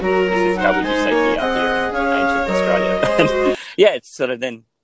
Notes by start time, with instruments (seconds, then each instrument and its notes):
0.00 bassoon F#3, viola F#4, violin A#4, clarinet A#5
0.34 viola F4
0.55 viola D#4, violin C5, clarinet F#5
0.68 violin A#4
0.81 bassoon G#3, violin C5, clarinet G#5
1.09 bassoon A#3, violin C#5
1.37 bassoon C4, viola G#4, violin D#5, clarinet F#5
1.91 bassoon C#4, violin C#5, clarinet F5
2.46 bassoon F#3, viola A#4, clarinet D#5
3.00 bassoon G#3, viola G#4, violin C5
3.29 viola F#4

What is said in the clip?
this is how we do safety out here in ancient Australia. and yeah, it's sort of then